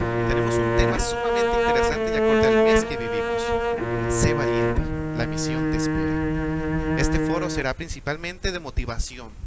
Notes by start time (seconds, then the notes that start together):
0.00 A#2
0.97 A#3
1.93 A3
2.83 A#3
3.80 A#2
4.77 D#3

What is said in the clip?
tenemos un tema sumamente interesante y acorde al mes que vivimos. Sé valiente la misión te espera. Este foro será principalmente de motivación